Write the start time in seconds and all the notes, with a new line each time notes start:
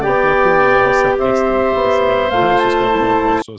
0.00 B3 G4 D5 G5
1.17 C4 C5 E5
1.74 B3
2.30 A3 F4 F5
2.58 A5
2.88 E4